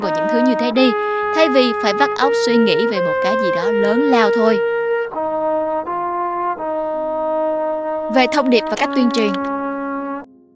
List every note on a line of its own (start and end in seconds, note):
0.01 0.74 D#4
0.75 2.19 G#4
2.19 2.92 A#4
2.93 3.62 C5
3.62 5.08 A#4
5.14 5.85 D#4
5.85 6.57 F4
6.57 8.77 D#4
8.78 10.24 C#4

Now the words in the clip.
vào những thứ như thế đi, thay vì phải vắt óc suy nghĩ về một cái gì đó lớn lao thôi. Về thông điệp và cách tuyên truyền